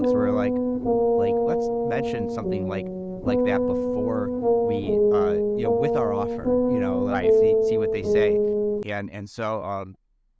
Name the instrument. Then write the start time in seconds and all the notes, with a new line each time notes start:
tuba
0.00 B3
0.85 A#3
2.42 F#3
3.24 B3
4.41 A#3
4.85 G#3
5.63 A#3
6.44 B3
7.21 A3
8.03 G#3